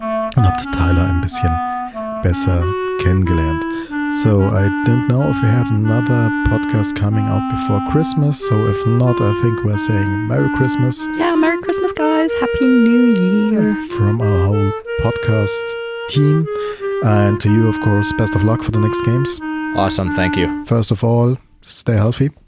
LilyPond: \new Staff \with { instrumentName = "clarinet" } { \time 4/4 \tempo 4 = 93 a8 b8 cis'4 b4 a8 cis'8 | fis'4 e'4 d'8. cis'16 d'4 | cis'4 d'2 c'4~ | c'4 g'4 f'4 dis'4 |
d'4 dis'8 f'8 g'8 a'8 ais'4~ | ais'4 dis'8 f'8 g'8 a'8 ais'4~ | ais'4 g'8 gis'8 g'8 f'8 dis'4~ | dis'4 f'4 dis'4 d'4 | }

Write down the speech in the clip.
und habt Tyler ein bisschen besser kennengelernt. So I don't know if we have another podcast coming out before Christmas. So if not, I think we're saying Merry Christmas. Yeah, Merry Christmas, guys. Happy New Year. From our whole podcast team. And to you, of course, best of luck for the next games. Awesome. Thank you. First of all, stay healthy.